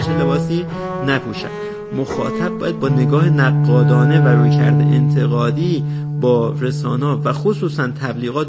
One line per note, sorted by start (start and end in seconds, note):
0.00 0.70 E3
0.71 1.40 F#3
1.40 2.10 G#3
2.13 2.84 A3
2.84 8.31 D3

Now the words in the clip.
چه لباسی نپوشن. مخاطب باید با نگاه نقادانه و رویکرد انتقادی با رسانه و خصوصا تبلیغات